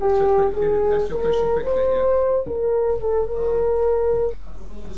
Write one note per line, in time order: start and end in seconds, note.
0.00 0.53 G4
0.53 1.08 G#4
1.11 1.64 A#4
1.64 2.45 C5
2.46 3.00 A#4
3.00 3.27 A4
3.27 4.34 A#4